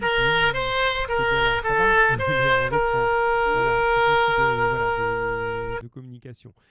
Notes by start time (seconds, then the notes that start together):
0.01 A#4
0.53 C5
1.08 A#4
1.63 A4
2.19 C5
2.71 A#4